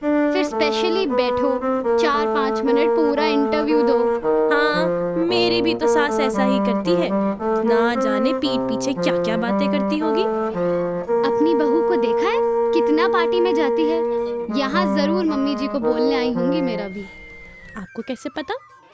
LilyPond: \new Staff \with { instrumentName = "bassoon" } { \time 4/4 \tempo 4 = 114 d'4 a4 b4 c'8 ais8 | a4 ais4 a4 ais4 | dis4 f4 ais,4 ais8 a8 | g4 f8 g8 a8 ais8 c'4 |
c4 f4 g4 a4 | f4 ais2.~ | ais2.~ ais8 gis8 | g4 gis4 dis4 f4 | }